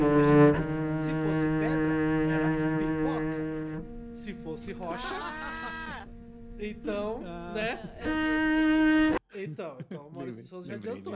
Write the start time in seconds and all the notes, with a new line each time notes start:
0.00 D3
0.56 D#3
3.78 A#3
8.05 D#4